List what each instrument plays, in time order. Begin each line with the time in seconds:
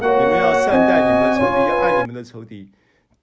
0.00 tuba A#3, trombone F#4, horn C#5, trumpet F#5
0.70 tuba C4, horn D#5, trumpet G#5
1.36 tuba C#4, trombone F4, horn C#5
1.70 horn B4